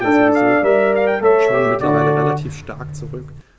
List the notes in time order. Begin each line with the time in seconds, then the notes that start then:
0.00 D4 A4 D5 G5
0.34 F5
0.62 G3 A#4 E5
0.95 F5
1.06 G5
1.20 A3 A4 C#5 E5
1.52 G4
1.80 D3 F#4 A4 D5